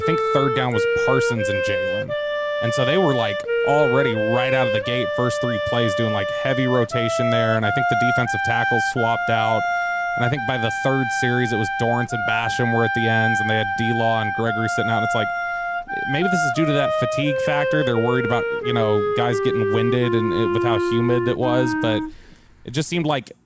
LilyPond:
\new Staff \with { instrumentName = "clarinet" } { \time 4/4 \tempo 4 = 87 a'4 ais'4 c''4 d''4~ | d''4 ais'4 c''4 d''4~ | d''2 e''4 f''4 | g''4 f''2 g''4~ |
g''4. f''8 g''2~ | g''4 f''2 g''8 f''8 | dis''4 c''4 ais'4 gis'4 | g'4 f'2 dis'4 | }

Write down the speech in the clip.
think third down was Parsons and Jaylon. And so they were like already right out of the gate, first three plays doing like heavy rotation there. And I think the defensive tackles swapped out. And I think by the third series, it was Dorance and Basham were at the ends, and they had D Law and Gregory sitting out. And it's like maybe this is due to that fatigue factor. They're worried about you know guys getting winded and it, with how humid it was, but it just seemed like